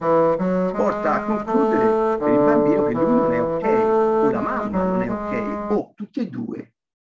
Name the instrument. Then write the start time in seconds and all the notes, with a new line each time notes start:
bassoon
0.00 E3
0.38 F#3
0.72 G#3
1.46 A3
2.19 D3
2.93 E3
3.61 A3
4.33 G#3
4.72 F#3
5.07 G#3